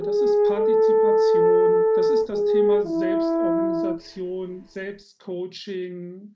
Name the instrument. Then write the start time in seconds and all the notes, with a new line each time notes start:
horn
0.00 G#4
0.55 A4
2.30 G#4
2.84 E4